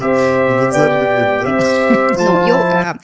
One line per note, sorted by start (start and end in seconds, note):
0.00 0.71 C4
0.00 2.14 G4
0.00 0.71 C5
0.00 0.72 E5
0.71 1.43 B3
0.71 1.42 D5
0.71 1.44 G5
1.44 2.15 C4
1.44 2.84 C5
1.44 2.16 E5
2.15 2.84 F3
2.15 2.51 F4
2.15 2.84 A5
2.51 2.84 E4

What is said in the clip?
și vânzările vin, da? nu, eu